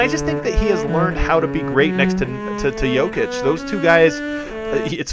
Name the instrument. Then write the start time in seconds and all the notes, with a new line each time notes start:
cello
0.00 D3
0.44 A3
0.88 E3
1.13 D3
1.34 C#3
1.78 F#3
2.27 G#3
2.68 A3
3.15 B3
3.57 C#4
4.01 D4
4.49 A3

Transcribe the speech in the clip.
I just think that he has learned how to be great next to to, to Jokic. Those two guys uh, it's